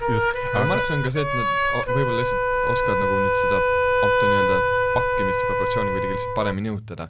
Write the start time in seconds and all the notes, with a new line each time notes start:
0.00 A#4
0.34 B4
1.15 C#5
1.86 B4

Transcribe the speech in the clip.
just. aga Marts on ka see, et nad võib-olla lihtsalt oskavad nagu nüüd seda auto nii-öelda pakkimist ja proportsiooni kuidagi lihtsalt paremini nihutada.